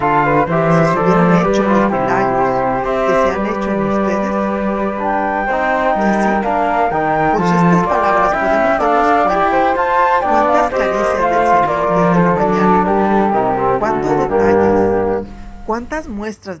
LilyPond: <<
  \new Staff \with { instrumentName = "flute" } { \time 4/4 \tempo 4 = 126 f''4 e''4 d''2 | c''2 e''4 d''4~ | d''2~ d''8 g''4.~ | g''4. f''4 g''4 a''8~ |
a''8 g''2 f''4 g''8~ | g''8 a''4 g''8 f''8 dis''4 f''8~ | f''8 d''4 c''8 d''4 ais'8 a'8 | ais'4 a'4 g'2 | }
  \new Staff \with { instrumentName = "flute" } { \time 4/4 a'8 b'8 c''2 b'4 | g'2 c''4 b'4~ | b'2.~ b'8 c''8~ | c''8 ais'2. a'8~ |
a'8 d''4 e''4 d''4. | c''4. d''4 c''4.~ | c''8 ais'4 a'4. g'4~ | g'4 fis'4 d'2 | }
  \new Staff \with { instrumentName = "trombone" } { \time 4/4 f'4 g'4 a'4 g'8 f'8 | e'2 g'2~ | g'2~ g'8 d'4 dis'8~ | dis'4. d'4 dis'4 f'8~ |
f'4. e'4 a'4 g'8~ | g'8 f'4 d'4 g'4 f'8~ | f'2 d'2 | dis'8 c'8 a8 ais16 c'16 ais2 | }
  \new Staff \with { instrumentName = "cello" } { \time 4/4 d4 e4 f4 g4 | c2 c'4 g4~ | g2.~ g8 c'8~ | c'8 g4 ais4 dis4 f8~ |
f8 ais4 cis'4 d'4 e'8~ | e'8 f'4 b4 c'8 ais8 a8~ | a8 ais8 f4 fis4 g4 | c4 d4 g,2 | }
>>